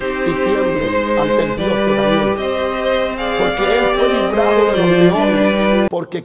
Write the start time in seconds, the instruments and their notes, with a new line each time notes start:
0.00 cello C4, viola D#4, violin G4 C5
0.80 cello G#3, violin C5
1.57 cello G3, viola G4, violin B4 D5
2.36 cello C4, violin C5 D#5
3.16 viola G#4, violin D5 F5
3.55 cello B3, viola G4
3.94 cello C4, violin D#5
4.32 cello G#3, viola G#4, violin C5
4.73 cello F3, viola F4, violin D5
5.13 cello G3, viola D4, violin B4
5.53 viola D#4
5.71 viola F4